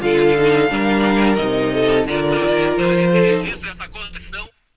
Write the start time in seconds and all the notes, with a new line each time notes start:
0.00 D3 F4 A4 F5
0.37 D#4
0.68 G3 D4 A#4
1.35 C3 D#4 D#5
1.73 A4
2.06 D3 F4 A#4 D5
2.44 D#3
2.77 F3 C5
3.11 A4
3.27 D#4